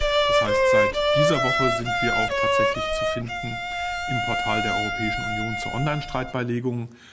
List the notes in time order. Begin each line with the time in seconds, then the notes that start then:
0.00 D5
0.46 C5
0.93 D5
1.34 E5
1.85 F5
2.29 C#5
2.74 D#5
3.28 F5